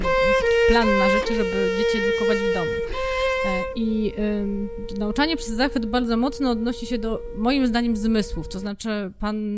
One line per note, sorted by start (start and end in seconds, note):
0.03 0.41 C5
0.41 0.82 A#4
0.82 1.24 C5
1.25 2.90 A#4
2.92 3.73 C5
3.73 8.67 A#4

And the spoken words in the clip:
e, taki plan na życie, żeby dzieci edukować w domu. I nauczanie przez zachwyt bardzo mocno odnosi się do, moim zdaniem, zmysłów. To znaczy, pan